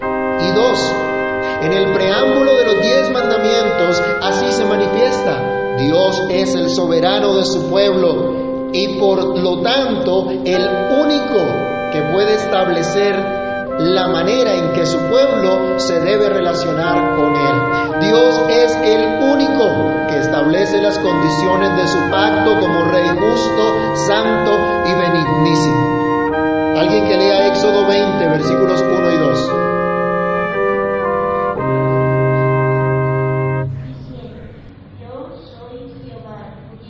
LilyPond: <<
  \new Staff \with { instrumentName = "trumpet" } { \time 4/4 \tempo 4 = 57 c''2 dis''4 f''4 | g''2 e''2~ | e''2 g''2~ | g''4 e''2. |
f''4 g''2~ g''8 gis''8 | ais''8 gis''8 g''8 gis''8 ais''4 gis''4 | ais''4 g''2 dis''4 | d''2 c''2 | }
  \new Staff \with { instrumentName = "horn" } { \time 4/4 g'2 c''8 dis''8 c''4 | b'2 c''2~ | c''2 d''2~ | d''4 c''2. |
ais'1~ | ais'2 c''2 | ais'4. c''8 d''4 c''4~ | c''4 b'4 g'2 | }
  \new Staff \with { instrumentName = "trombone" } { \time 4/4 dis'2. gis'4 | d'4 g'2.~ | g'1~ | g'1 |
f'4 dis'2. | f'4 dis'8 f'8 g'4 f'4~ | f'4 dis'4 d'4 g'4 | gis'4 g'8 f'8 dis'2 | }
  \new Staff \with { instrumentName = "tuba" } { \time 4/4 c'4. ais8 gis8 g8 gis4 | g2 c'2~ | c'2 b2~ | b4 c'2. |
d'4 dis'2. | d'4 dis'4 e'4 f'4 | d'4 dis'4 b4 c'4 | f4 g4 c2 | }
>>